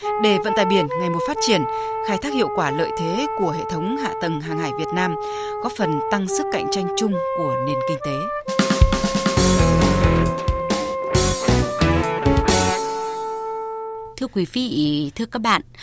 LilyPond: \new Staff \with { instrumentName = "saxophone" } { \time 4/4 \tempo 4 = 135 gis'4 a'4 b'4 a'4~ | a'4 gis'4 a'2~ | a'2 gis'2~ | gis'4 a'4 g'2 |
c''2 d''4 c''4~ | c''1~ | c''2 d''4 a'4~ | a'1 | }